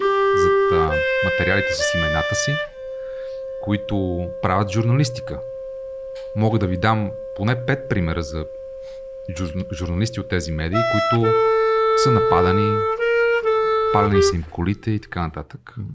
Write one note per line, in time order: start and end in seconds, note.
0.00 0.89 G4
0.89 1.78 C5
1.78 2.67 D5
2.67 10.72 C5
10.72 11.17 E5
11.21 12.97 A4
12.97 13.42 A#4
13.43 14.10 A4
14.11 14.33 G4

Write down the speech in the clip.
зад а, материалите с имената си, които правят журналистика. Мога да ви дам поне пет примера за жур- журналисти от тези медии, които са нападани, палени са им колите и така нататък,